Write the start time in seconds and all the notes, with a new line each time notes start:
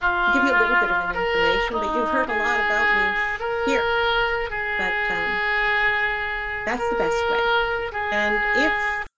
0.01 F4
1.14 A#4
1.72 D#4
2.27 G#4
3.39 A#4
4.50 G#4
6.78 A#4
7.92 G#4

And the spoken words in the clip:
I'll give you a little bit of an information, but you've heard a lot about me here. But um, that's the best way. And if